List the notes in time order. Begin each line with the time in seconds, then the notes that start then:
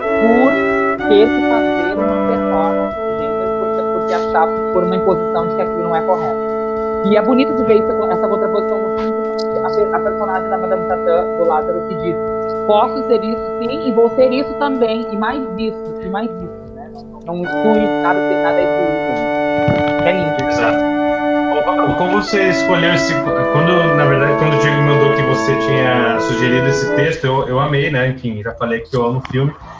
0.00 C#4 E4 A4 E5
0.50 G4
0.96 D4 F#4 F#5
1.95 G3 B4 E5
2.92 A3 C#4 A4
17.43 D3 D4 F#5
20.32 D4
22.26 C#4 E4 E5
23.25 G#3 B4 D5
24.19 A3 A4 C#5
25.20 A2
26.13 E3 B4
26.65 G#4
26.86 D4